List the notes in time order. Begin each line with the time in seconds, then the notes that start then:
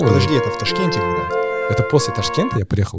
0.00 A#3 F4 A#4 C#5
0.65 F3 A4 C5
1.26 A3 C5 F5
1.92 A#3 A#4 C#5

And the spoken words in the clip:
Подожди, я... это в Ташкенте когда? Это после Ташкента я приехал.